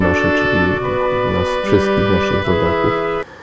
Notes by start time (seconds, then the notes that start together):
0.00 D4 F#4 A4 D5
0.81 B3 B4
1.62 G3 G4
2.43 E3 G#4 E5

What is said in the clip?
nasze, czyli nas wszystkich, naszych rodaków.